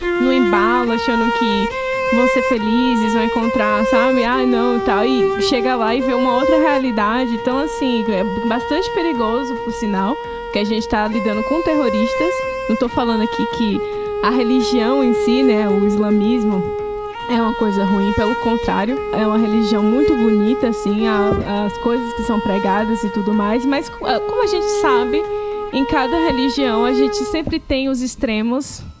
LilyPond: \new Staff \with { instrumentName = "violin" } { \time 4/4 \tempo 4 = 70 f'4 ais'4 c''4 ais'4 | c''4 g'2 c''4 | ais'1~ | ais'4 c''2 ais'4 |
gis'1 | ais'2 gis'2~ | gis'8 g'8 ais'2. | gis'2 ais'4 gis'4 | }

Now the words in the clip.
no embalo, achando que vão ser felizes, vão encontrar, sabe? Ah, não, e tal. E chega lá e vê uma outra realidade. Então, assim, é bastante perigoso, por sinal, porque a gente tá lidando com terroristas. Não tô falando aqui que a religião em si, né, o islamismo, é uma coisa ruim, pelo contrário, é uma religião muito bonita, assim, a- as coisas que são pregadas e tudo mais, mas ah, como a gente sabe, em cada religião a gente sempre tem os extremos,